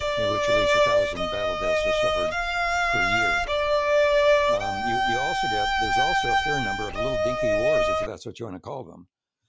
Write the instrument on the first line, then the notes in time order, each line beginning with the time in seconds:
violin
0.00 D5
1.16 D#5
2.31 F5
3.47 D5
4.59 G5
6.94 D#5